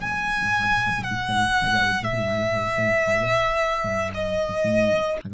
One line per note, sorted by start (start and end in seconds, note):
0.00 1.03 G#5
1.03 2.04 F#5
2.04 4.11 E5
4.14 5.17 D#5